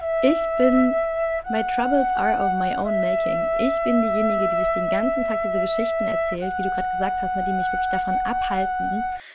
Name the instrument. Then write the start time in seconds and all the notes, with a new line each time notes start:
flute
0.00 E5
1.43 F#5
2.83 E5
6.39 F#5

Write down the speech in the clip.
ich bin My troubles are of my own making. Ich bin diejenige, die sich den ganzen Tag diese Geschichten erzählt, wie du gerade gesagt hast, ne, die mich wirklich davon abhalten,